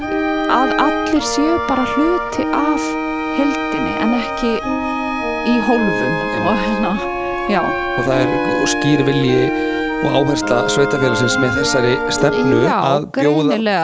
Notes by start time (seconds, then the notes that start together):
0.00 D#4 G4 D#5 G5
0.56 G#4
1.15 A#3 A#4 D5 F5
2.31 D#4 D#5 G5
4.04 C#4
4.61 C4 D#4 G#5
5.20 A#3
5.77 G#3 C5
6.93 C#4 F4 C#5
7.52 G5
8.09 D4 B4 G#5
8.66 A#4
9.24 D#4 G5
9.82 D#4
10.40 G#3 C5 F5
10.97 D4
11.26 C4
11.54 A#3 D4 A#4
12.13 G#4